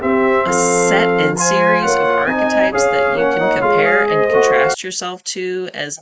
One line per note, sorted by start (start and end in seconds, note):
0.00 1.35 C4
0.00 0.46 C4
0.00 0.45 G4
0.00 0.46 E5
0.46 1.81 F3
0.46 1.37 A4
0.46 1.36 F5
1.37 2.27 F4
1.37 1.82 C5
1.37 1.82 G#5
1.82 2.25 A#3
1.82 2.27 C#5
1.82 2.26 F#5
2.25 2.70 C4
2.25 2.72 D#4
2.25 2.71 D#5
2.25 2.71 G#5
2.71 3.14 C#4
2.71 3.17 G#4
2.71 4.06 C#5
2.71 3.17 F5
3.14 3.59 A#3
3.14 3.39 C#4
3.14 3.61 F#5
3.39 3.61 D#4
3.61 4.28 G#3
3.61 3.83 F4
3.61 4.06 F5
3.84 4.29 G#4
4.08 4.74 C5
4.08 4.53 D#5
4.28 4.73 A3
4.28 4.74 F#4
4.53 4.74 F5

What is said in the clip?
a set and series of archetypes that you can compare and contrast yourself to as